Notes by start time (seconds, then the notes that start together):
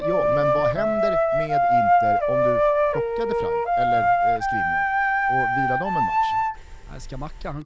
0.00 D5
0.74 E5
1.47 F5
2.20 D5
2.93 A#4
3.65 F5
4.39 G5
5.83 A5